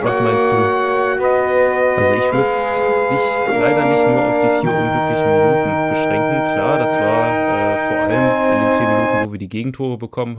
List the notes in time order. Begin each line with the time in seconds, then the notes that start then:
0.00 A#3 F#4 C#5 F#5
1.18 B3 B4 D#5
2.31 G#3 G#4 F5
3.49 A#3 D4 A#4
4.63 D#3 D#4 G5
6.94 D#4
8.09 C4 C5 G#5